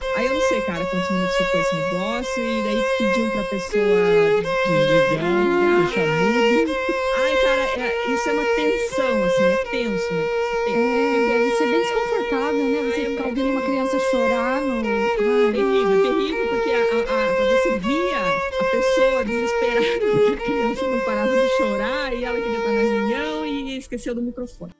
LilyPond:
\new Staff \with { instrumentName = "violin" } { \time 4/4 \tempo 4 = 81 c''4 cis''2 c''4~ | c''4 gis'4 c''4 f'4 | ais'4 c''4. ais'4. | c''4 ais'2.~ |
ais'2 c''2 | ais'8 gis'8 g'4 ais'4 c''4 | cis''4 c''4 ais'4 gis'8 ais'8 | c''2 ais'2 | }